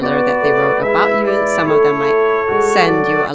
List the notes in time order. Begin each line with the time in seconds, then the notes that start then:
0.00 B3 F#4 B4 D5
0.40 A3
0.81 G#3 E4 E5
1.26 D5
1.64 A3 A4 C#5
2.47 G#3 F#4
2.86 F#3 D5